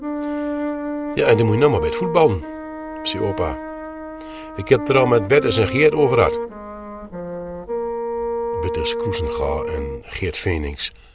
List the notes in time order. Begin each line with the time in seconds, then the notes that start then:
0.00 D4
1.20 A#3
2.40 D#4
4.74 D4
5.30 C4
5.89 A#3
6.49 G#3
7.11 F3
7.66 A#3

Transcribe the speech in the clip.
Ja, en dan moet je nou maar bij het voetballen, zei opa. Ik heb er al met Bertus en Geert over gehad. Bertus Kroesenga en Geert Venings